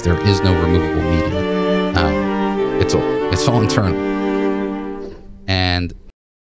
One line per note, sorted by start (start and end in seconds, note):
0.00 0.37 D#4
0.00 1.28 G4
0.00 0.95 A#4
0.07 1.32 D#4
0.38 0.69 D4
0.70 1.31 D#4
1.00 1.31 C5
1.28 1.94 F#3
1.28 2.58 D4
1.28 1.91 A4
1.28 1.94 D5
1.95 2.58 G3
1.95 3.19 G4
1.95 2.25 C5
2.25 2.57 A#4
2.57 3.20 C3
2.57 3.20 D#4
2.57 3.82 A4
3.19 3.83 D3
3.19 3.52 D4
3.19 3.81 F#4
3.54 3.83 C4
3.81 5.10 G3
3.81 5.10 A#3
3.81 5.07 D4
3.81 5.08 G4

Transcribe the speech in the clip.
There is no removable media. Um, it's all, it's all internal, and